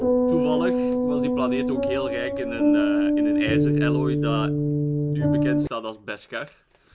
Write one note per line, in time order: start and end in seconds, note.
0.00 1.73 B3
1.73 2.58 C#4
2.58 3.45 D4
3.47 5.21 D3
5.21 5.64 D4